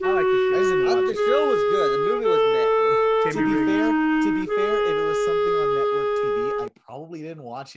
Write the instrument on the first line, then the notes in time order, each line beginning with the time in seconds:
clarinet
0.00 F#4
1.13 G#4
2.22 A4
3.33 D#4
4.46 G#4